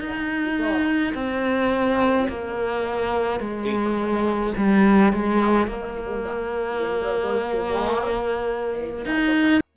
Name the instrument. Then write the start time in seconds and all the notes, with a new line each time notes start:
cello
0.00 D#4
1.14 C4
2.28 A#3
3.40 G#3
4.56 G3
5.13 G#3
5.67 A#3
9.05 D#4